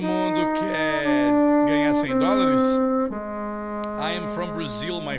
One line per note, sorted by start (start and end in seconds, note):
0.00 1.03 D#4
1.03 2.06 D4
2.06 3.09 C4
3.09 5.16 G#3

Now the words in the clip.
mundo quer ganhar 100 dólares? I am from Brazil, my